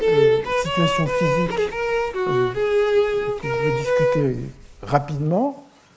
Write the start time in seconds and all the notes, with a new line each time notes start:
0.00 A4
0.45 B4
0.65 C#5
1.06 B4
1.50 A#4
1.57 G#4
1.71 A#4
2.13 F#4
2.54 G#4
3.42 A#4
3.84 B4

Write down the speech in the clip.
euh, situation physique que je veux discuter rapidement,